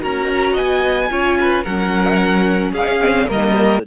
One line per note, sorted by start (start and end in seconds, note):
0.00 0.57 C#4
0.00 1.08 F#4
0.00 0.52 A#4
0.00 0.57 A#5
0.52 1.10 B3
0.52 1.06 D#5
0.52 1.64 G#5
1.10 1.64 C#4
1.10 1.64 F4
1.10 1.38 C#5
1.40 1.63 B4
1.63 2.73 F#3
1.63 3.01 C#4
1.63 2.71 A#4
1.63 2.72 F#5
2.72 3.27 C#4
2.72 3.26 G#4
2.72 3.28 F5
3.01 3.27 C4
3.27 3.80 G3
3.27 3.80 A#3
3.27 3.80 A#4
3.27 3.80 D#5